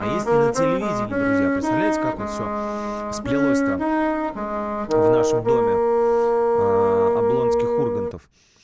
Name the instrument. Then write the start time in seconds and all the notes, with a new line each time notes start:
bassoon
0.00 G#3
0.25 A#3
0.54 C4
0.80 G#3
1.09 C#4
1.62 D#4
2.18 G#3
3.23 C#4
3.78 D#4
4.35 G#3
4.87 D#3
5.43 A#3